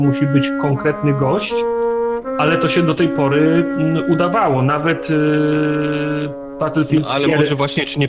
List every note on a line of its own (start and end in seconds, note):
0.00 0.73 C#4
0.74 1.47 G#3
1.48 2.21 A#3
2.23 2.96 C4
2.96 4.42 C#4
4.43 8.08 C#3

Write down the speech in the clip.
musi być konkretny gość, ale to się do tej pory mm, udawało. Nawet yy, Battlefield. No, ale gier... może właśnie czy nie